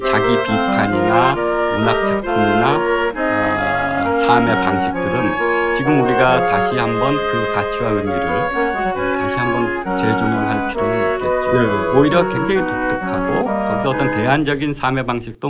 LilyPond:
<<
  \new Staff \with { instrumentName = "flute" } { \time 4/4 \tempo 4 = 134 e''4 f''2 d''4 | dis''4 f''4 cis''4 dis''4 | f''2 fis''4 gis''4~ | gis''4 fis''4 f''4 dis''4~ |
dis''2 f''4 fis''4 | gis''2 fis''2 | e''4 dis''4 cis''2 | b'4 cis''4 dis''4 b'4 | }
  \new Staff \with { instrumentName = "oboe" } { \time 4/4 c''2 ais'8 c''8 ais'4~ | ais'4 c''4 ais'4 gis'4~ | gis'4 ais'2 cis''4~ | cis''4. c''8 cis''4 c''4~ |
c''2 cis''2 | b'8 cis''4 gis'8 ais'4 b'4 | cis''4 b'2 ais'4 | fis'4. gis'8 ais'4 gis'4 | }
  \new Staff \with { instrumentName = "clarinet" } { \time 4/4 g'4 c'4 f'2 | g'4 f'2 dis'4 | cis'2.~ cis'8 dis'8 | f'4 fis'4 gis'2~ |
gis'2. cis'8 fis'8~ | fis'4 f'4 cis'2 | fis'2 gis'4 fis'8 e'8 | dis'4 cis'4 ais4 dis'4 | }
  \new Staff \with { instrumentName = "bassoon" } { \time 4/4 c'8 ais8 a8 g8 f4 ais4 | a8 g8 a4 ais4 c'4 | cis'4 ais4 fis4 f4 | ais4 dis4 f8 fis8 gis4~ |
gis2 cis'8 b8 ais8 gis16 fis16 | cis'4 cis4 fis4 gis4 | ais4 b4 e4 fis4 | b,4 fis4 g4 gis4 | }
>>